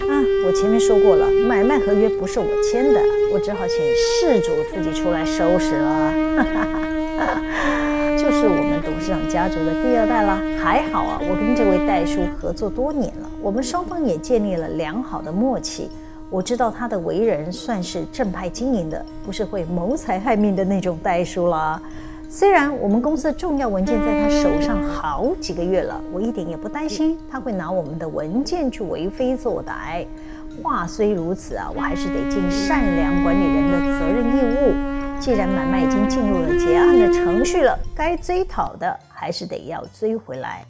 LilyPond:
\new Staff \with { instrumentName = "viola" } { \time 4/4 \tempo 4 = 51 g'2 gis'4 ais'4 | dis'2~ dis'8 d'4 dis'8~ | dis'4. d'4 dis'4.~ | dis'1~ |
dis'1~ | dis'16 d'4 dis'2~ dis'8.~ | dis'2. cis'4~ | cis'2 c'4 f'4 | }